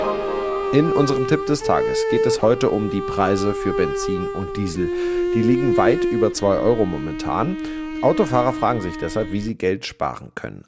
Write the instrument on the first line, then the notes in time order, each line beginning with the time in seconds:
viola
0.00 G4
1.60 A4
2.40 G4
4.75 F4
6.36 D#4